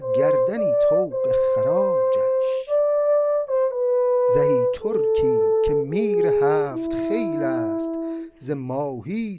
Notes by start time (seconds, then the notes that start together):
0.00 C5
0.56 D5
1.11 C5
2.67 D5
3.47 C5
3.71 B4
4.80 A4
5.88 G#4
6.71 E4